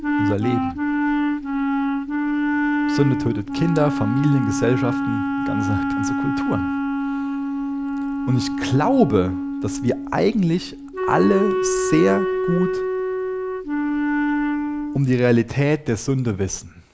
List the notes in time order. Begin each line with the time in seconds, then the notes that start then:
0.00 D4
0.38 C4
0.74 D4
1.40 C#4
2.06 D4
3.44 C#4
10.93 F#4
13.64 D4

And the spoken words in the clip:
unser Leben. Sünde tötet Kinder, Familien, Gesellschaften, ganze, ganze Kulturen. Und ich glaube, dass wir eigentlich alle sehr gut um die Realität der Sünde wissen.